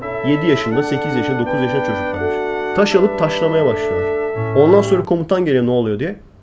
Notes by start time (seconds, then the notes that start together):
0.00 C#4 E4 A4 E5
0.70 D4 F#5
1.43 B3 B4 G5
2.14 A3 F#4 F#5
2.89 G3 B4 E5
3.63 A3 A4
4.33 A2 C#4
4.71 G4